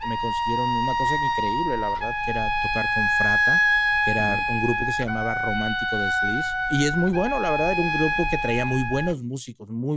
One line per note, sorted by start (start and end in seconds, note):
0.00 2.01 A#5
2.01 5.06 G#5
5.07 7.10 F#5
7.12 9.13 G#5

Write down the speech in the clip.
Me consiguieron una cosa increíble, la verdad, que era tocar con Frata, que era un grupo que se llamaba Romántico de Sliss. Y es muy bueno, la verdad, era un grupo que traía muy buenos músicos, muy